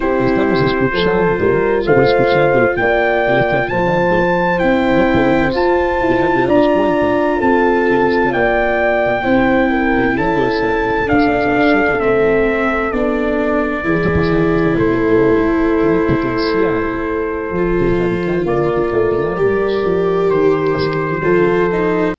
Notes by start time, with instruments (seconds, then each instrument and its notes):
0.00 tuba C4, viola E4, horn G4, trumpet C5
0.90 tuba F3, viola F4, horn A4
1.38 tuba G3, horn A#4
1.84 tuba A3, horn C5, trumpet F5
2.76 tuba A#3, horn D5, trumpet G5
3.68 tuba F3, horn C5, trumpet A5
4.58 tuba C4, viola E4, trumpet G5
5.52 viola F4, tuba F4, trumpet A5
6.00 tuba E4
6.46 tuba D4, horn D5, trumpet A#5
7.37 tuba C4, horn A4, trumpet A5
8.32 tuba A#3, horn D5, trumpet G5
9.22 tuba C4, viola E4, horn C5
9.69 horn A#4
10.15 tuba C#4, horn A4, trumpet A5
11.06 viola D4, tuba D4, trumpet F5
11.99 tuba A3, viola C4, trumpet E5
12.91 tuba B3, viola D4, trumpet D5
13.83 tuba E3, viola E4, horn G#4
14.75 tuba A3, horn A4, trumpet C5
17.50 tuba F3, viola F4
18.44 tuba A#3, horn A#4, trumpet D5
18.92 tuba A3
19.36 tuba G3, viola G4
19.85 tuba F3
20.29 tuba D#3, trumpet C5
21.22 tuba F3, viola F4, horn A4
21.72 viola D#4